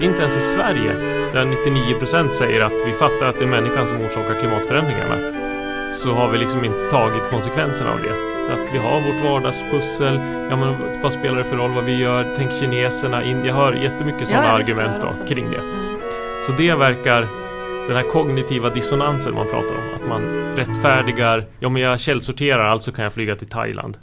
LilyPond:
<<
  \new Staff \with { instrumentName = "oboe" } { \time 4/4 \tempo 4 = 90 a'4. b'8 cis''4 b'4 | cis''4 d''4 e''4 f''4 | g''4 e''4 d''4 e''4~ | e''4 a''4 g''4 fis''4~ |
fis''1~ | fis''2. dis''4 | e''4 dis''2. | e''4 cis''4 b'4 a'4 | }
  \new Staff \with { instrumentName = "violin" } { \time 4/4 e'4 fis'8 gis'8 a'4 b'4 | a'4 gis'4 a'2 | g'1 | c''2 b'2~ |
b'1~ | b'1 | cis''4 b'2.~ | b'4 a'4 gis'4 e'4 | }
  \new Staff \with { instrumentName = "cello" } { \time 4/4 cis'4 d'4 e'2~ | e'4 d'4 e'4 d'4~ | d'4 c'4 b4 c'8 d'8 | e'4 dis'4 e'2 |
dis'1~ | dis'2. gis'4 | fis'1 | e'2 d'4 cis'4 | }
  \new Staff \with { instrumentName = "tuba" } { \time 4/4 a4 d4 a4 gis4 | a4 b4 cis'4 d'4 | b4 c'4 g4 c'8 b8 | a8 g8 fis4 g8 a8 b4~ |
b1~ | b1 | ais4 b4 fis4 a4 | gis4 a4 e4 a,4 | }
>>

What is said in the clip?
Inte ens i Sverige där 99% säger att vi fattar att det är människan som orsakar klimatförändringarna. Så har vi liksom inte tagit konsekvenserna av det. För att vi har vårt vardagspussel. Ja men vad spelar det för roll vad vi gör? Tänk kineserna. In, jag hör jättemycket sådana ja, argument då, kring det. Mm. Så det verkar den här kognitiva dissonansen man pratar om. Att man rättfärdigar, ja men jag källsorterar alltså kan jag flyga till Thailand.